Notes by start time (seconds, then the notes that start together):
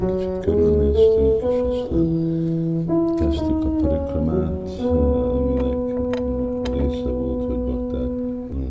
0.00 F#3
0.45 G#3
0.94 A3
1.41 B3
1.91 E3
2.88 E4
3.36 D#4
3.81 C#4
4.30 F#3
4.78 B3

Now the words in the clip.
kicsit körülnéztünk, és aztán kezdtük a parikramát, uh, aminek része volt, hogy bakták nagyon